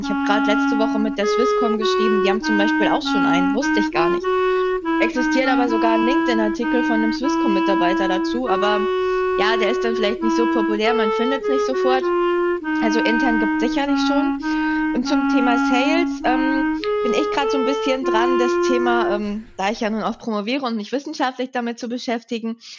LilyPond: \new Staff \with { instrumentName = "clarinet" } { \time 4/4 \tempo 4 = 100 cis'2 gis'4 fis'4 | dis'4 cis'4 dis'8 f'8 fis'4 | e'8 dis'8 cis'8 e'4. dis'4 | e'2 fis'2~ |
fis'4 e'4 a'4 gis'8 fis'8 | f'4 dis'2 cis'4 | dis'4 cis'2 dis'4 | gis'4 a'4 f'2 | }